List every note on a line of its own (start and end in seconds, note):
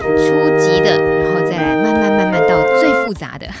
0.00 1.56 D#3
0.00 1.55 A#3
0.00 1.54 G4
0.00 1.54 D#5
1.56 2.69 D#4
1.56 2.33 D#4
1.56 2.29 A#4
1.56 2.32 G5
2.29 3.08 A3
2.29 3.06 C5
2.29 3.08 F5
2.69 3.08 C4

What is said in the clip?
初级的，然后再来慢慢慢慢到最复杂的